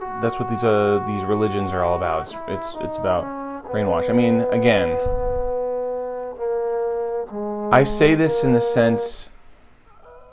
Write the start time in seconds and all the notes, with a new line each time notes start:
0.00 F#4
2.29 E4
2.74 D#4
3.17 C#4
3.67 B3
6.36 A#3
7.30 G#3
8.21 A#3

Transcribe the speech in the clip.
that's what these uh these religions are all about it's it's it's about brainwash i mean again i say this in the sense